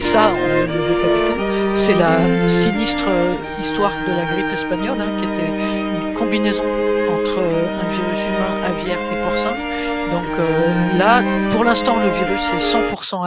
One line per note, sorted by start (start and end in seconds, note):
0.00 0.69 A#2
0.00 0.34 D4
0.00 0.66 F4
0.00 0.33 A#4
0.34 0.68 D#4
0.34 0.67 C5
0.66 1.00 A#3
0.66 1.36 F4
0.66 2.02 A#4
0.66 1.36 D5
1.00 1.35 A3
1.36 2.05 G3
1.36 2.04 G4
1.36 2.06 D#5
2.04 2.74 F3
2.04 2.38 C4
2.04 2.72 A4
2.04 3.42 F5
2.40 2.72 F4
2.72 3.38 A#3
2.72 3.40 D4
2.72 6.13 A#4
3.38 4.75 D#3
3.38 9.55 D#4
3.38 4.77 G5
4.77 6.13 G3
4.77 6.14 D#5
6.13 7.49 G#3
6.13 7.49 G#4
6.13 7.50 C5
7.49 8.85 G3
7.49 8.87 A#4
7.49 8.84 D#5
8.84 9.54 G#3
8.84 9.55 C5
8.84 10.21 F5
9.54 10.23 A#3
9.54 10.23 D4
9.54 11.22 A#4
10.23 10.57 D#3
10.23 12.26 D#4
10.23 11.62 G5
10.57 10.91 F3
10.92 11.58 G3
11.22 11.39 C5
11.44 11.61 D5
11.58 12.27 G#3
11.58 12.27 C5
11.58 12.94 F5
12.26 12.94 A#3
12.26 12.94 D4
12.26 12.60 A#4
12.60 12.94 G#4